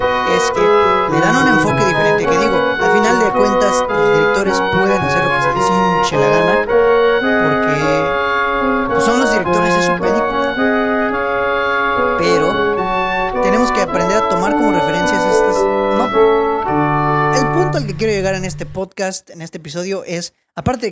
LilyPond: <<
  \new Staff \with { instrumentName = "oboe" } { \time 4/4 \tempo 4 = 108 dis''4 e''4 fis''4 gis''4 | fis''2 dis''4 f''4 | fis''8. gis''4~ gis''16 ais''4 gis''4 | fis''2 f''2 |
fis''4 gis''4 fis''2 | f''2 fis''4 a''4 | d''4 e''4 fis''2 | e''2 d''2 | }
  \new Staff \with { instrumentName = "saxophone" } { \time 4/4 b'1 | cis''8 b'8 ais'4 b'2 | ais'8. b'16 cis''8. b'16 ais'4 c''4 | cis''4 dis''4 cis''2~ |
cis''4 c''4 cis''4 dis''4 | cis''1 | b'4 a'2 b'4~ | b'4 a'2. | }
  \new Staff \with { instrumentName = "trombone" } { \time 4/4 fis'4 gis'4 fis'4 e'8 dis'8 | cis'4 fis'2 gis'4 | cis'8 fis'4 f'4. dis'4 | ais'4 gis'2. |
cis'8 dis'8 f'4 dis'8 cis'8 gis'4~ | gis'2 cis'4 fis'4~ | fis'4 e'4 d'2~ | d'4 cis'4 fis'2 | }
  \new Staff \with { instrumentName = "tuba" } { \time 4/4 b8 ais8 gis8 fis8 e8 dis8 cis8 gis8 | ais4 gis8 fis8 b4 gis4 | fis4 cis4 fis4 gis4 | ais4 c'4 cis'4. c'8 |
ais4 f4 ais4 c'4 | cis'4. b8 a8 gis8 fis4 | b4 cis'4 d'8 cis'8 b8 a8 | g4 a4 d2 | }
>>